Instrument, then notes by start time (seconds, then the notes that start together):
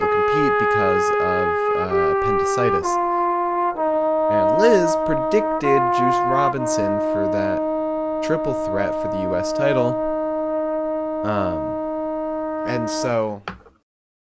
trombone
0.00 G#4
1.88 G4
2.82 F4
3.75 D#4
5.62 F4
6.56 D#4